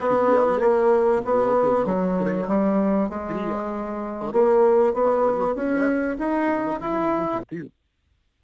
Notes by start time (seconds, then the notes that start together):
0.00 B3
0.60 A#3
1.24 B3
1.85 F#3
2.47 G3
3.09 G#3
4.32 A#3
4.93 B3
5.55 C#4
6.18 D#4
6.80 E4